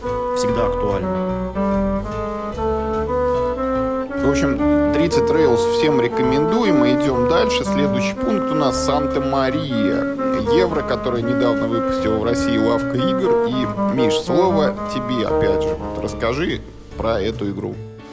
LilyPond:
\new Staff \with { instrumentName = "bassoon" } { \time 4/4 \tempo 4 = 118 b2 fis4 g4 | gis4 a4 b4 c'4 | cis'4 d'4 ais2 | a4 d'4 b4 g4 |
c'2. cis'4 | c'8 ais8 gis4 cis'4 c'4 | cis'4. c'8 ais8 gis8 g8 dis8 | f8 g8 gis4 dis4 gis,4 | }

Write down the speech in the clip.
всегда актуально. В общем, 30 Trails всем рекомендуем. Мы идем дальше. Следующий пункт у нас Санта-Мария. Евро, которая недавно выпустила в России лавка игр. И, Миш, слово тебе, опять же. Вот, расскажи про эту игру.